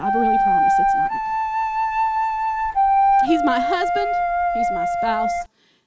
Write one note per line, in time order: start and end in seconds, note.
0.00 1.08 G5
1.08 2.72 A5
2.74 3.26 G5
3.26 5.44 F5